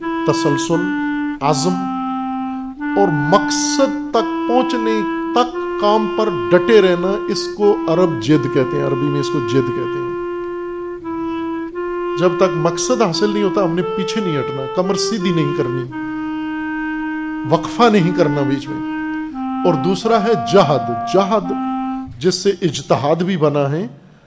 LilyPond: \new Staff \with { instrumentName = "clarinet" } { \time 4/4 \tempo 4 = 87 e'4 d'4 c'2 | d'2 e'2 | f'2. e'4 | f'1 |
e'4 f'2 e'4 | a'4. g'8 f'4 dis'4~ | dis'2 d'4 dis'4 | c'4 ais2 c'4 | }